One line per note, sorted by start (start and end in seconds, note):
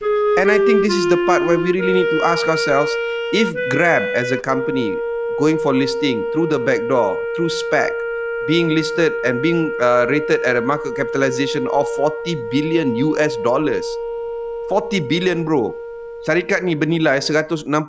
0.01 0.43 G#4
0.43 0.87 G4
0.87 1.75 F4
1.78 3.53 A#4
3.53 4.41 B4
4.43 17.66 A#4